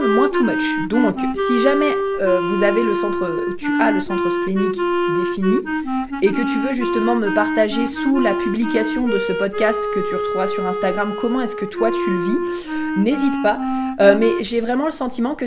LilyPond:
\new Staff \with { instrumentName = "clarinet" } { \time 4/4 \tempo 4 = 133 g'8. f'16 dis'4 d'8 c'8 g'4~ | g'4 f'2. | d'4 f'4 fis'8 f'4. | fis'8 dis'8 c'8 cis'16 dis'16 cis'4 f'4 |
dis'4 cis'8 dis'8 f'4 dis'4 | ais'4 gis'2.~ | gis'2 f'2 | dis'4 cis'4 c'4 cis'8 f'8 | }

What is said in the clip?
le moins too much. Donc, si jamais euh, vous avez le centre, tu as le centre splénique défini, et que tu veux justement me partager sous la publication de ce podcast que tu retrouveras sur Instagram, comment est-ce que toi tu le vis, n'hésite pas. Euh, mais j'ai vraiment le sentiment que